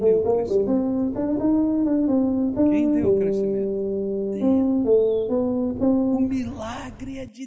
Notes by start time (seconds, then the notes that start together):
0.00 A3
0.24 A#3
0.49 G3
0.67 C4
1.15 D4
1.39 D#4
1.85 D4
2.07 C4
2.56 D4
3.02 G3
4.40 C4
4.85 A3
5.29 B3
5.79 C4